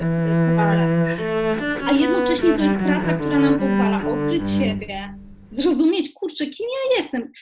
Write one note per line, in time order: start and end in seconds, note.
0.00 1.18 E3
1.18 1.58 A3
1.59 1.79 D4
1.80 1.99 C#4
1.99 2.39 B3
2.41 2.59 A3
2.59 2.79 G3
2.79 2.99 F#3
3.04 3.18 E3
3.18 3.59 D3
3.59 3.99 G3
4.02 4.38 D3
4.38 4.78 G2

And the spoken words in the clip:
te tak. problemy. A jednocześnie to jest praca, która nam pozwala odkryć siebie, zrozumieć, kurczę, kim ja jestem,